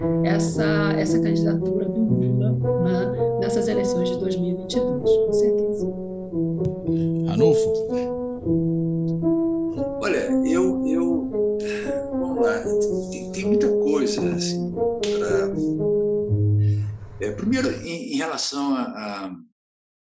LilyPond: \new Staff \with { instrumentName = "tuba" } { \time 4/4 \tempo 4 = 114 e4 dis4 e4 fis4 | b,4 b4 ais4 b4 | fis4 b8 a8 gis4 fis4 | e8 fis8 e4 a4 b4 |
e4. e'4 cis'4 c'8~ | c'4. gis4 cis'8 c'8 ais8 | gis8 fis4 gis4. f4 | ais8 gis8 g8 dis8 gis4 gis,4 | }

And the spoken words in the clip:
essa, essa candidatura do Lula né, nessas eleições de 2022, com certeza. Ranulfo? Olha, eu, eu vamos lá, tem, tem muita coisa assim para é, primeiro, em, em relação a, a,